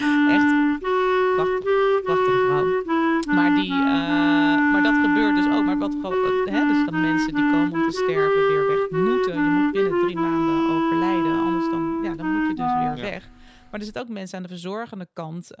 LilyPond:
\new Staff \with { instrumentName = "clarinet" } { \time 4/4 \tempo 4 = 148 d'2 fis'2 | g'4 fis'2 e'4 | d'4 cis'4 d'2~ | d'2. fis'4 |
d'4 dis'4 d'4 e'8 fis'8 | g'2 fis'4 d'4 | g'8 f'8 e'2.~ | e'2 dis'4 b4 | }